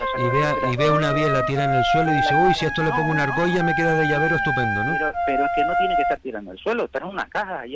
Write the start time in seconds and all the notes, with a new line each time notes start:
0.00 C5
0.76 D5
0.99 D#5
1.55 F5
2.04 G5
2.57 G#5
3.58 G5
5.13 F5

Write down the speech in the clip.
Y, vea, y ve una biela, tira en el suelo y dice, uy, si esto le pongo una argolla me queda de llavero estupendo, ¿no? Pero, pero es que no tiene que estar tirando el suelo, están unas cajas ahí